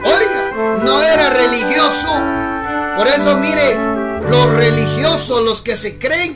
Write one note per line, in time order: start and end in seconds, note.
0.00 0.52 E4
0.00 0.52 G4
0.00 0.51 B4
0.00 0.54 G5
0.51 1.05 A3
0.51 0.78 A4
0.51 0.77 C5
0.51 1.08 E5
0.78 1.05 G4
0.78 1.06 B4
1.06 1.33 D4
1.06 1.32 F#4
1.06 1.58 A4
1.06 1.60 F#5
1.32 1.56 C4
1.32 1.57 E4
1.56 2.08 B3
1.56 2.09 D4
1.56 2.11 B4
1.56 2.63 G5
2.09 2.63 C#4
2.09 2.62 E4
2.09 3.18 A4
2.63 3.13 D4
2.63 3.70 D4
2.63 3.16 F#5
3.13 3.66 G3
3.13 3.69 B4
3.13 4.21 E5
3.69 4.22 A3
3.69 4.20 C#4
3.69 3.95 A4
3.95 4.21 G4
4.20 5.29 D3
4.20 5.25 A3
4.20 5.27 F#4
4.20 5.27 D5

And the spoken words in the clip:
oiga, no era religioso. Por eso mire, los religiosos, los que se creen